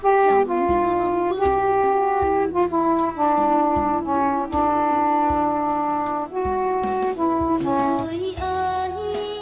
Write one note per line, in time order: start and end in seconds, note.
0.02 0.45 G4
0.45 1.35 F4
1.36 2.48 G4
2.50 2.68 F4
2.68 3.13 E4
3.14 4.02 D4
4.02 4.47 C#4
4.49 6.28 D4
6.30 7.14 F#4
7.14 7.59 E4
7.61 8.06 C#4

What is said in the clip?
rộng đường bước thênh thang. Người ơi,